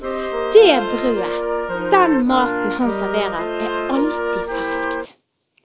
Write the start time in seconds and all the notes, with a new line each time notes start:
0.00 C4 G4 C5 D#5
0.31 A#3
0.55 A3 F4 F5
0.86 D#5
1.14 A#3 D5
1.40 A#4
1.67 F3 D#4 C5
1.94 A4
2.24 A#2 D4 F4 A#4
2.79 G3 G4 A#4 D#5
3.35 A3 F4 C5
3.91 A#3 A#4 D5
4.47 E4 G4 C5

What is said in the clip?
Det brødet, den maten han serverer, er alltid ferskt.